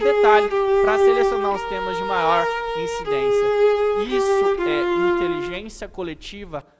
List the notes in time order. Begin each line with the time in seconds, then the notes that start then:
0.00 G#4
0.50 G4
1.54 A#4
3.04 G#4
4.10 G4
4.58 F4